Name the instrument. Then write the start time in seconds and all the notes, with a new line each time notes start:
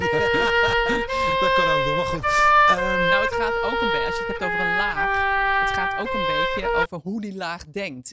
oboe
0.00 A#4
1.08 C5
2.23 D5
2.76 C5
3.31 A#4
4.40 G#4
4.95 G4
6.05 C5
6.62 A#4